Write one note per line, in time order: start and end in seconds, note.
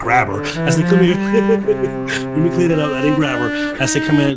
0.01 0.29 C3
0.29 0.54 D3
0.54 0.79 E3
0.79 1.06 F3
1.09 1.63 G3
1.64 2.70 C3
2.70 3.21 C4
3.21 3.75 D4
3.78 4.30 D#4